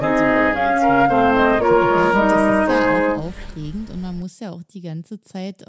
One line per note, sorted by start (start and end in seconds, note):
0.00 0.52 C4
0.00 0.54 D#4
0.00 0.80 G#4
0.00 0.53 D#5
0.52 1.05 C#4
0.52 1.07 C#4
0.52 1.34 F5
0.81 1.08 A#4
1.07 1.58 A3
1.07 1.59 C4
1.07 1.62 C5
1.35 1.60 D#5
1.58 1.84 A#3
1.58 2.12 F4
1.58 2.67 A#4
1.58 2.13 C#5
1.89 2.12 G#3
2.12 2.65 G3
2.12 3.22 D#4
2.12 2.66 D#5
2.66 3.20 G#3
2.66 3.20 G#4
2.66 3.19 C5